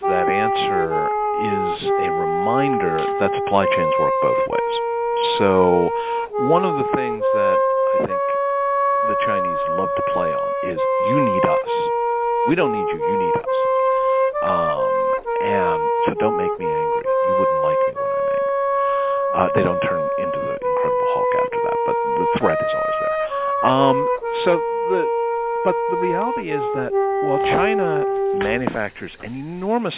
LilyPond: \new Staff \with { instrumentName = "saxophone" } { \time 4/4 \tempo 4 = 67 g'4 gis'4 g'2 | c''4 ais'2 gis'4 | c''4 cis''2. | c''4 ais'4 gis'8 ais'8 c''4 |
d''8 c''8 ais'4 gis'8 ais'8 c''4 | cis''2. b'4 | ais'4 dis''4 cis''8 b'8 ais'4~ | ais'4. gis'8 g'2 | }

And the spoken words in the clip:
that answer is a reminder that supply chains work both ways. So one of the things that I think the Chinese love to play on is you need us. We don't need you. You need us. Um, and so don't make me angry. You wouldn't like me when I'm angry. Uh, they don't turn into the Incredible Hulk after that, but the threat is always there. Um, so the, but the reality is that while China manufactures an enormous